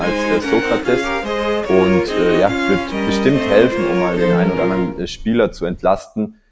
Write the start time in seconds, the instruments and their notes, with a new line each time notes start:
0.00 cello G#3, viola D#4, violin C5 G#5
0.40 cello A#3, viola C#4, violin A#4 F#5
0.62 cello C4, viola D#4
0.83 cello C#4, viola F4, violin G#4 F5
1.02 viola G4, violin A#4
1.22 cello G#3, viola G#4, violin C5 D#5
1.63 cello A#3, viola F4, violin A#4 C#5
2.06 cello C4, viola D#4, violin G#4 D#5
2.26 violin F#4
2.44 viola C#4, cello C#4, violin F4 F5
2.90 cello G3, violin A#4 D#5
3.30 cello A3, viola C4, violin C5
3.70 cello A#3, viola F4
3.77 violin C#5
3.93 violin A#4
4.11 cello F3, viola D#4, violin A4
4.17 violin C5
4.34 viola C#4, violin A#4
4.52 cello A#2, violin F4